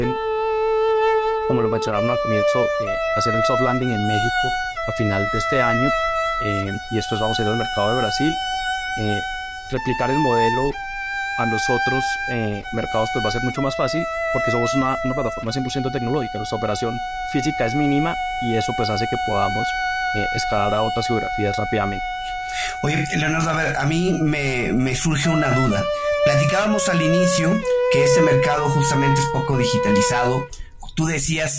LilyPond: \new Staff \with { instrumentName = "violin" } { \time 4/4 \tempo 4 = 63 a'2 d''4 e''4 | fis''4 e''2 fis''4~ | fis''2~ fis''16 a''4 g''8.~ | g''4~ g''16 fis''4 e''4.~ e''16~ |
e''16 fis''2.~ fis''8.~ | fis''1~ | fis''2~ fis''8 e''8 d''4 | cis''4 b'4 ais'4 b'4 | }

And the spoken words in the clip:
en, como lo mencionaron al comienzo, eh, hacer el soft landing en México a final de este año eh, y después vamos a ir al mercado de Brasil. Eh, replicar el modelo a los otros eh, mercados pues va a ser mucho más fácil porque somos una, una, plataforma 100% tecnológica. Nuestra operación física es mínima y eso pues hace que podamos eh, escalar a otras geografías rápidamente. Oye, Leonardo, a ver, a mí me, me surge una duda. Platicábamos al inicio que este mercado justamente es poco digitalizado, Tú decías